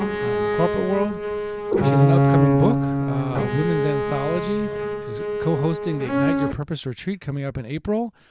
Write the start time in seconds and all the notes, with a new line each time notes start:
0.00 G#3
1.80 C#3
3.38 G#3
6.07 C#4